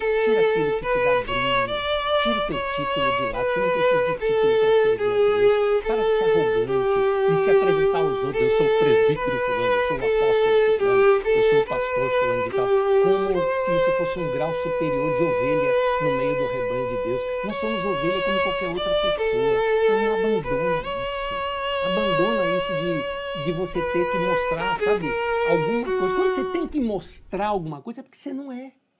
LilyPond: \new Staff \with { instrumentName = "violin" } { \time 4/4 \tempo 4 = 72 a'4 b'8 cis''8 d''4 cis''4 | b'4 a'4 gis'4 a'4 | g'2 a'4 b'4 | a'4 g'8 a'8 b'4 g'4 |
c''4 b'2.~ | b'4 cis''4. d''8 a'4~ | a'8 b'8 cis''2.~ | cis''8 b'4 ais'16 gis'16 ais'4 fis'4 | }